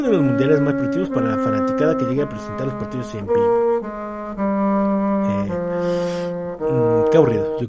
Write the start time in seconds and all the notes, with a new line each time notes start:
0.00 C#4
1.08 C4
2.15 G#3
3.26 A#3
3.81 G#3
4.36 G3
5.47 F3
6.58 D#3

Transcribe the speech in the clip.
de los mundiales más productivos para la fanaticada que llegue a presentar los partidos en vivo. Eh, mm, qué aburrido. Yo